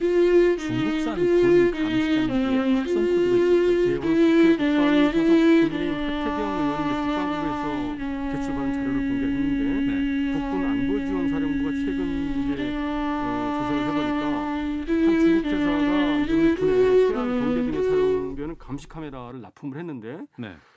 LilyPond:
\new Staff \with { instrumentName = "viola" } { \time 4/4 \tempo 4 = 105 f'4 dis'4 f'4 dis'4 | c'4 f'2 e'4 | d'4 e'4 d'2~ | d'2 cis'2~ |
cis'1~ | cis'2 d'2~ | d'2 e'4 d'4~ | d'8 e'8 fis'4 b4 fis'4 | }